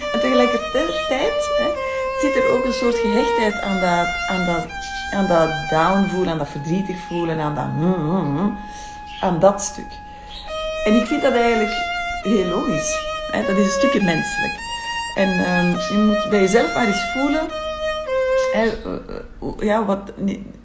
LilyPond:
\new Staff \with { instrumentName = "violin" } { \time 4/4 \tempo 4 = 103 d''4 dis''4 d''4 c''4~ | c''4 ais'4 f''2 | g''2. gis''4~ | gis''1~ |
gis''2 dis''4 f''4~ | f''4 dis''2 cis''4 | gis''4 ais''4 gis''4 dis''4 | f''2 dis''4 c''4 | }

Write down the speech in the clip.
En tegelijkertijd hè, zit er ook een soort gehechtheid aan dat, aan dat, aan dat down voelen, aan dat verdrietig voelen, aan dat, aan dat stuk. En ik vind dat eigenlijk heel logisch. Hè? Dat is een stukje menselijk. En um, je moet bij jezelf maar eens voelen, hè, ja, wat, niet,